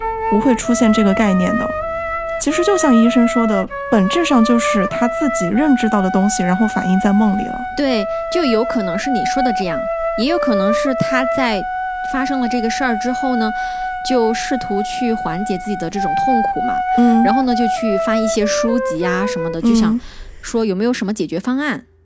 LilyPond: \new Staff \with { instrumentName = "flute" } { \time 4/4 \tempo 4 = 98 a'4 e''4 dis''4 e''4 | dis''4 e''4 cis''4 d''4 | e''4 fis''2.~ | fis''8. e''2 fis''4 e''16~ |
e''8. d''4 e''4 fis''4~ fis''16~ | fis''1~ | fis''2 g''4 fis''4 | g''8 fis''8 e''4 d''8 c''8 b'4 | }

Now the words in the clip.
不会出现这个概念的。其实就像医生说的，本质上就是他自己认知到的东西，然后反映在梦里了。对，就有可能是你说的这样，也有可能是他在发生了这个事儿之后呢，就试图去缓解自己的这种痛苦嘛。嗯，然后呢，就去翻一些书籍啊什么的，就想说有没有什么解决方案。